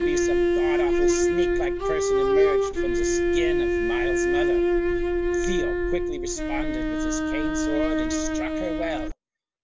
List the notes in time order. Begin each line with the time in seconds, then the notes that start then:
0.00 F4
1.80 G4
2.75 F4
6.36 D#4